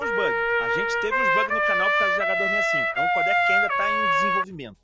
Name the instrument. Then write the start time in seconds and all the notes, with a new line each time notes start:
trumpet
0.00 A#4
1.10 C5
1.48 D5
2.19 E5
2.95 F5
3.69 C#5